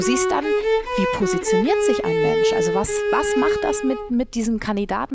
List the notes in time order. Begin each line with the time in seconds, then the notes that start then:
0.00 F#4
0.42 G#4
0.62 A4
0.85 B4
1.21 F#4
1.44 A4
1.65 G#4
2.03 A4
2.86 G#4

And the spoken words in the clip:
siehst dann, wie positioniert sich ein Mensch? Also was, was macht das mit, mit diesem Kandidaten,